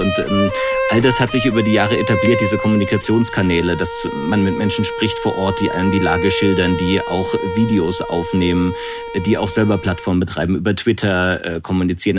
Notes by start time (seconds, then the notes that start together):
0.00 D#5
0.27 D5
0.49 C5
1.02 A#4
1.29 D#5
1.51 C5
3.03 A#4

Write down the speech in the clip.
Und ähm, all das hat sich über die Jahre etabliert, diese Kommunikationskanäle, dass man mit Menschen spricht vor Ort, die einem die Lage schildern, die auch Videos aufnehmen, die auch selber Plattformen betreiben, über Twitter äh, kommunizieren.